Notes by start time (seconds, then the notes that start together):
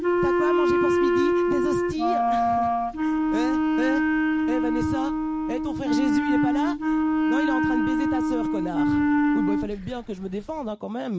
0.00 F4
1.95 A#3
2.93 D#4
5.82 D4
6.77 D#4
8.70 D4